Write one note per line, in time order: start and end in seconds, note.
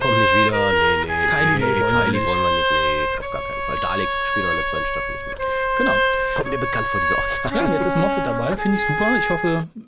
0.00 0.52 C5
0.52 1.05 A#4
1.08 1.60 G#4
1.60 2.13 A#4
2.13 3.20 C5
3.21 5.35 C#5
5.39 6.44 C5
6.44 7.49 C#5
7.49 8.56 C#4
8.57 9.64 G#4